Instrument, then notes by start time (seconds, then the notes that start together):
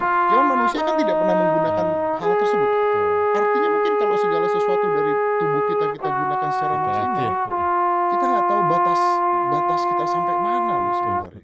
trombone
0.00 F4
0.76 D#4
2.21 G#4
6.01 F#4
7.50 F4